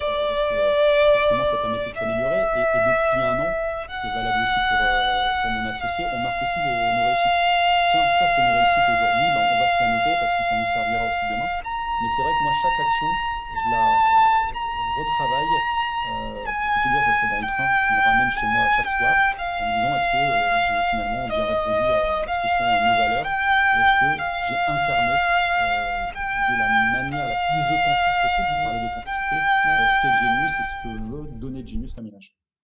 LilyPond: \new Staff \with { instrumentName = "violin" } { \time 4/4 \tempo 4 = 62 d''2 e''2 | fis''2 f''2~ | f''1 | ais''2 a''4 ais''4~ |
ais''4 gis''4 g''4 gis''8 g''8 | f''2 dis''4 f''4 | g''4 f''2 g''4 | f''2 g''2 | }